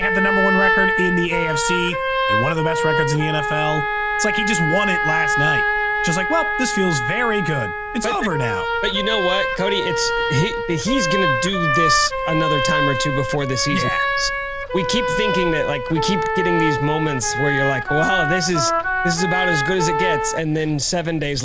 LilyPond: \new Staff \with { instrumentName = "oboe" } { \time 4/4 \tempo 4 = 94 a'2 ais'4 c''4 | ais'4 gis'2.~ | gis'1~ | gis'4 ais'4 c''4 ais'4~ |
ais'4 c''4 d''4 c''4~ | c''4 cis''2 b'4~ | b'4 a'2 gis'4 | fis'4 e'8 fis'8 gis'4 a'4 | }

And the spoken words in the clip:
have the number one record in the AFC and one of the best records in the NFL. It's like he just won it last night. Just like, well, this feels very good. It's But- over now. But you know what, Cody? It's he, he's gonna do this another time or two before the season. Yeah. ends. We keep thinking that, like, we keep getting these moments where you're like, "Well, this is this is about as good as it gets," and then seven days